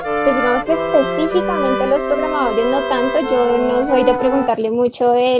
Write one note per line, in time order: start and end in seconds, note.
0.00 0.67 D3
0.00 0.65 A4
0.00 0.64 D5
0.00 0.64 F5
0.64 0.99 E3
0.64 3.20 G4
0.64 1.28 C5
0.64 1.30 E5
1.01 1.31 F3
1.29 1.93 G3
1.29 1.93 B4
1.29 1.93 D5
1.93 2.56 C4
1.93 3.86 C5
1.93 3.22 E5
2.59 3.20 B3
3.20 3.84 A3
3.20 3.54 A4
3.20 4.47 F#5
3.55 3.86 A3
3.86 4.47 B3
3.86 4.16 D4
3.86 4.18 B4
4.16 4.47 C4
4.16 4.47 A4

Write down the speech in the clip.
Pues digamos que específicamente los programadores no tanto, yo no soy de preguntarle mucho de